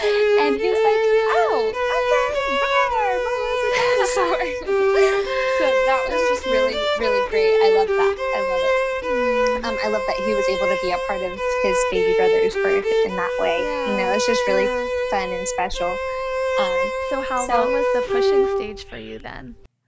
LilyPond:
\new Staff \with { instrumentName = "violin" } { \time 4/4 \tempo 4 = 103 gis'4 a'2 b'4 | cis''4 b'2. | g'4 c''4. b'8 c''8 d''8 | b'8 a'4 g'8 c''4. b'8~ |
b'8 c''2. b'8~ | b'8 a'4 g'8 a'8 b'4.~ | b'2. c''4~ | c''2 b'4 g'4 | }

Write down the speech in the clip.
and he was like, Oh, okay, roar, mama's a dinosaur. so that so was just cute. really, really great. I love that. I love it. Hmm. Um, I love that he was able to be a part of his baby brother's birth in that way. Yeah. You know, it's just really yeah. fun and special. Um, so, how so long was the pushing stage for you then?